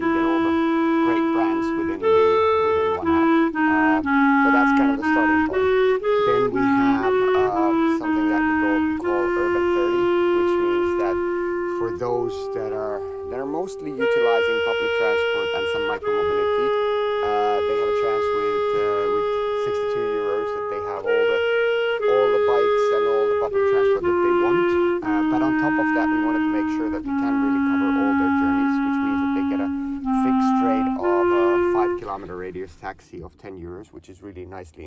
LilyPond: \new Staff \with { instrumentName = "clarinet" } { \time 4/4 \tempo 4 = 60 e'2 a'4 e'8 dis'8 | cis'4 dis'8 fis'8 gis'8 cis'8 fis'8 e'8 | dis'4 f'2. | g'2 ais'2 |
gis'1~ | gis'4 ais'4 gis'4. g'8 | f'4 dis'2 cis'4~ | cis'2 c'4 f'4 | }